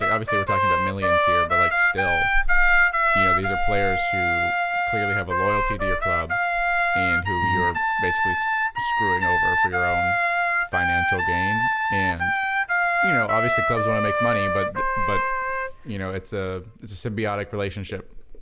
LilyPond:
\new Staff \with { instrumentName = "trumpet" } { \time 4/4 \tempo 4 = 122 e''8 d''8 c''4 d''4 e''8 f''8 | g''4 f''4 e''4 f''4~ | f''2~ f''8. c''4 d''16~ | d''16 e''8 f''2 ais''4 a''16~ |
a''4.~ a''16 ais''4 a''4 f''16~ | f''4.~ f''16 g''4 a''4~ a''16~ | a''8. g''4 f''4~ f''16 e''4 | d''2 c''2 | }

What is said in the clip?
Like obviously we're talking about millions here, but like still, you know, these are players who clearly have a loyalty to your club, and who mm-hmm. you're basically screwing over for your own financial gain and you know obviously clubs want to make money but but you know it's a it's a symbiotic relationship